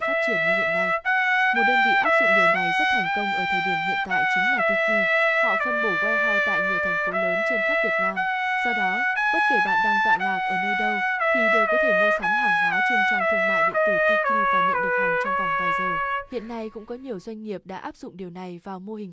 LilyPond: \new Staff \with { instrumentName = "trumpet" } { \time 4/4 \tempo 4 = 118 e''2 fis''4 g''4 | e''4 fis''4 g''2 | fis''4 e''2 d''4~ | d''2 e''2 |
fis''2 gis''4 a''4 | fis''2 e''4 dis''4 | gis''4 fis''4 e''4 dis''4 | cis''4 b'4 cis''2 | }